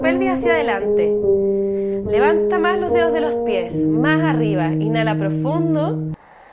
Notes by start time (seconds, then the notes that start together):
0.00 C4
0.42 A#3
0.80 G#3
1.22 G3
2.05 G#3
2.88 A#3
3.70 D#3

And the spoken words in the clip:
Pelvis hacia adelante. Levanta más los dedos de los pies, más arriba. Inhala profundo